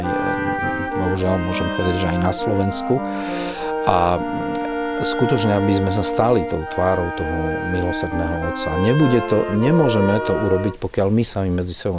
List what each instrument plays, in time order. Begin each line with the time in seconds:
0.00 bassoon B3, clarinet D4, oboe G4, flute G5
0.59 bassoon C4, clarinet D#4
0.88 bassoon A#3, clarinet D4
1.17 bassoon G#3, clarinet D#4, oboe C5, flute D#5
1.49 bassoon G3
1.79 bassoon G#3, flute F5
2.09 bassoon F3
2.36 bassoon A#3, clarinet D4, oboe A#4
2.67 bassoon G#3, clarinet C4
2.95 bassoon G3, clarinet D4
3.25 bassoon F3
3.53 bassoon D#3, clarinet D#4, flute G5
4.09 bassoon A#3, clarinet D4, flute F5
6.59 clarinet D#4, bassoon D#4, flute G5
7.21 bassoon D#3
7.82 bassoon D#4
8.08 bassoon D4
8.40 bassoon C4, oboe C5
8.69 bassoon A#3
8.97 bassoon A3, clarinet F4, flute F5
9.27 flute D#5
9.58 bassoon A#3, oboe A#4, flute D5
10.13 bassoon D#3, clarinet F#4, flute D#5